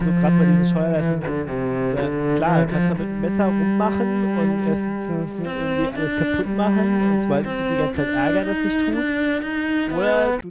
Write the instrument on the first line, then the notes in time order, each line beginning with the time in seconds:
cello
0.00 F3
0.97 E3
1.27 D3
1.47 C3
2.00 D3
2.44 E3
2.70 F3
2.97 G3
5.44 C4
5.95 D4
6.45 G3
7.44 C4
7.96 D4
8.43 D#4
8.93 D4
9.41 D#4
9.90 B3